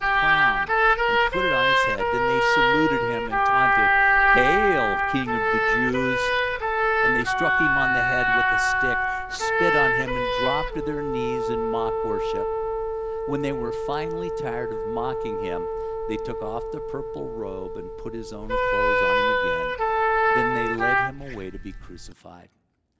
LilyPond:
\new Staff \with { instrumentName = "oboe" } { \time 4/4 \tempo 4 = 91 g'4 a'8 ais'8 c''4 ais'4~ | ais'4 g'2. | a'4 b'4 a'4 fis'4~ | fis'2~ fis'16 a'4 b'8.~ |
b'16 a'2.~ a'8.~ | a'1~ | a'1 | b'2 a'4. g'8 | }